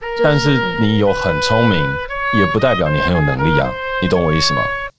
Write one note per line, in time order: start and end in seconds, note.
0.01 1.05 A#4
1.05 2.08 B4
2.08 2.58 C#5
2.58 2.84 D#5
2.84 3.10 C5
3.12 3.37 G#4
3.37 3.63 A#4
3.63 4.14 C5
4.14 4.90 C#5